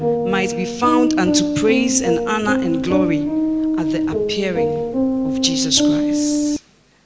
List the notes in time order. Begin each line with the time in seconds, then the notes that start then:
0.00 A#3
0.83 D#4
1.25 D4
1.66 C4
2.03 A#3
2.47 C4
2.90 D4
3.26 D#4
4.12 G#3
4.54 A#3
4.93 C4
5.76 D4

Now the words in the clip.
might be found unto praise and honor and glory at the appearing of Jesus Christ.